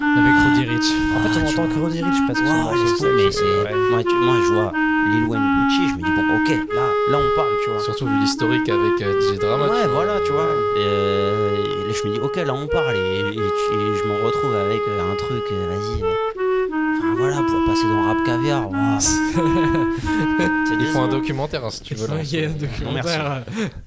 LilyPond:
\new Staff \with { instrumentName = "clarinet" } { \time 4/4 \tempo 4 = 90 d'4 dis'2 cis'8 dis'8 | f'8 g'8 gis'8 fis'8 f'4 dis'4 | cis'4 dis'4 gis'2 | cis'8 dis'8 f'8 g'8 gis'2~ |
gis'2. ais'4 | gis'1 | a'8 fis'8 dis'8 e'16 fis'16 e'2 | cis'8 dis'8 e'4 dis'2 | }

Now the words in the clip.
Avec Roddy Rich. En fait, Ah, on tu entend que Roddy Rich presque son tomber. mais c'est ouais. moi, tu- moi je vois Lil Wayne Gucci je me dis bon ok là là on parle tu vois Surtout vu l'historique avec euh, DJ Drama. ouais tu vois. voilà tu vois Et, euh, et là je me dis ok là on parle et, et, je me retrouve avec un truc euh, vas-y euh, enfin voilà pour passer dans le rap caviar ouah. C'est Il faut un documentaire hein, si tu veux. Il y a un documentaire.